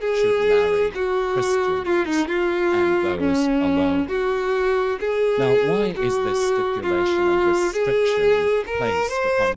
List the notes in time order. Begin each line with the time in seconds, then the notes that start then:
0.00 G#4
0.95 F#4
1.85 F4
2.05 D#4
2.27 F4
3.18 C#4
4.08 F#4
5.00 G#4
5.95 F#4
6.82 F4
7.73 G#4
8.66 A#4
9.09 C5